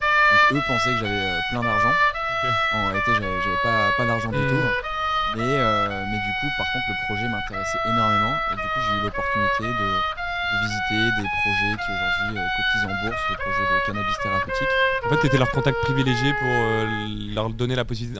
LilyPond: \new Staff \with { instrumentName = "oboe" } { \time 4/4 \tempo 4 = 112 d''4 e''4 fis''4 d''4 | e''4. d''8 cis''2 | b'4 dis''4 e''4 fis''4~ | fis''2 e''2 |
dis''4 cis''4 dis''4 f''4 | fis''4 gis''4 f''4 fis''4 | f''8 dis''8 cis''4 dis''8 cis''8 c''4 | ais'8 c''16 cis''16 ais'4 gis'2 | }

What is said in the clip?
Donc eux pensaient que j'avais euh, plein d'argent. En réalité, j'avais pas, pas d'argent du Mhm. tout. Mais, euh, mais du coup, par contre, le projet m'intéressait énormément. Et du coup, j'ai eu l'opportunité de, de visiter des projets qui aujourd'hui euh, cotisent en bourse, des projets de cannabis thérapeutique. En fait, tu étais leur contact privilégié pour euh, leur donner la possibilité.